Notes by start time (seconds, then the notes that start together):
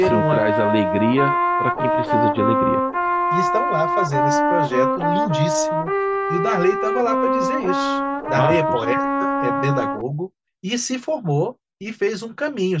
0.02 D#4
1.16 F4
1.78 D#4
2.07 D4
2.36 C4
2.93 F4
4.11 D4
4.70 C4
5.01 D4
5.29 D#4
5.86 G4
7.04 C4
7.65 C#4
8.24 D#4
8.81 C#4